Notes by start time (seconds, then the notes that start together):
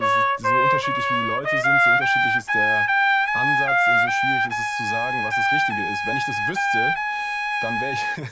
0.00 C#5
0.43 C5
0.82 C#5
1.44 D#5
1.63 F5
2.01 G5
2.47 G#5
2.87 G5
3.26 G#5
3.67 F5
4.07 G5
4.50 G#5
5.31 G5
5.70 G#5
6.54 G5
6.95 G#5